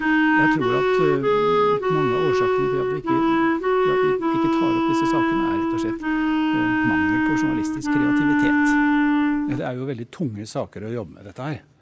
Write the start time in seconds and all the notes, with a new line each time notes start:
0.00 D#4
0.58 F#4
1.20 G#4
1.79 F#4
3.04 E4
3.59 F#4
4.18 E4
5.99 D#4
7.82 D4